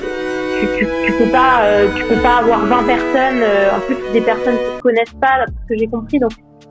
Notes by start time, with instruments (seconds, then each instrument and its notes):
0.00 cello D#4, viola F#4, violin B4 F#5
0.80 cello E4, viola E4, violin G#5
1.61 cello B3, viola D#4, violin F#5
2.00 violin A4
2.38 cello C#4, viola E4, violin G#4 E5
2.82 cello B3
3.20 cello A#3, viola F#4, violin C#5
4.00 cello B3, violin B4 D#5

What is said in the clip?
tu, tu, tu peux pas, euh, tu peux pas avoir 20 personnes, en plus des personnes qui se connaissent pas, parce que j'ai compris, donc tu peux